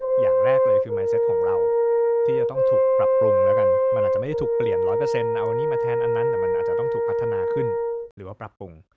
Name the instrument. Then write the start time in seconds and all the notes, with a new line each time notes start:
horn
0.00 C5
0.88 A#4
2.54 C5
4.30 A#4